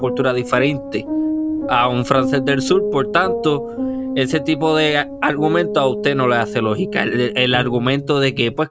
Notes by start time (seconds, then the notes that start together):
0.00 B3
0.55 C#4
1.06 D#4
1.61 C#4
2.15 C4
2.68 G#3
3.24 A#3
3.76 C4
4.29 C#4
5.35 G#3
7.52 C#3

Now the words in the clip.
cultura diferente a un francés del sur. Por tanto, ese tipo de argumento a usted no le hace lógica. El, el argumento de que, pues,